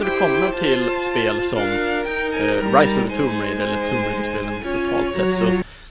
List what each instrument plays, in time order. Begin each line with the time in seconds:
0.00 cello E4, viola G4, violin C5 G5
0.51 viola F4, cello F4, violin A5
1.54 cello D4, violin A#4 F5
2.04 cello D#4, viola D#4, violin G5
2.31 violin G#5
2.58 cello G3, violin A#5
3.07 cello G#3, violin C5 G#5
4.63 cello C#4, viola F4, violin C#5
5.13 cello F#3, viola F#4, violin A#5
5.38 viola F4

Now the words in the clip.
när det kommer till spel som eh, Rise of the Tomb Raider, eller Tomb Raider-spelen totalt sett, så